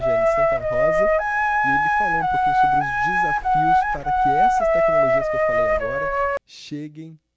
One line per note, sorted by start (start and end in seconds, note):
0.00 0.59 E5
0.60 1.18 D#5
1.18 2.21 G#5
2.21 2.80 F#5
2.80 3.39 G#5
3.42 3.81 F#5
3.81 3.96 G#5
4.03 4.60 F#5
4.60 5.19 E5
5.19 5.78 D#5
5.79 6.37 C#5